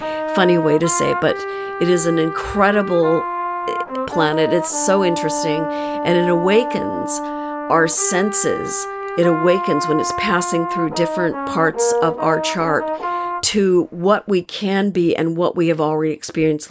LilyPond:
\new Staff \with { instrumentName = "trombone" } { \time 4/4 \tempo 4 = 143 dis'2 f'4 g'4~ | g'2.~ g'16 f'8.~ | f'4~ f'16 c'8 d'8 dis'4 d'8.~ | d'1~ |
d'2. g'4~ | g'2 f'2~ | f'2 dis'4 cis'4 | ais4 dis'4 cis'8 dis'8 f'4 | }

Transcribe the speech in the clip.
funny way to say it, but it is an incredible planet. It's so interesting and it awakens our senses. It awakens when it's passing through different parts of our chart to what we can be and what we have already experienced.